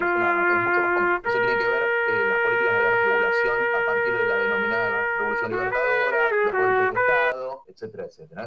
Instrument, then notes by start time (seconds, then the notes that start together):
trumpet
0.00 F4
1.24 A#4
5.51 F#4
5.71 B4
6.11 A#4
6.31 G#4
6.52 F#4
6.95 B4